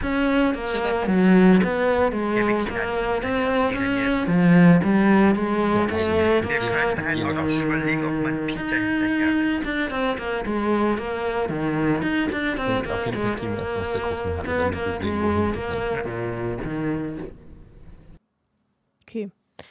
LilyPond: \new Staff \with { instrumentName = "cello" } { \time 4/4 \tempo 4 = 112 cis'4 ais4 fis4 b4 | gis4 ais4 c'4 cis'4 | f4 g4 gis4 a4 | ais4 dis2. |
dis'2 d'8 c'8 ais8 gis8~ | gis8 ais4 dis4 dis'8 d'8 c'8 | ais8 gis8 ais2 b8 ais8 | gis4 ais4 ais,4 dis4 | }